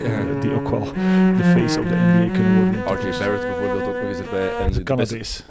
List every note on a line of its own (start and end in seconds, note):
0.02 0.93 C#3
0.95 1.38 F#3
1.38 1.59 F3
1.59 1.82 D#3
1.83 2.27 F3
2.27 2.73 F#3
2.75 4.24 B3
4.24 4.69 A#3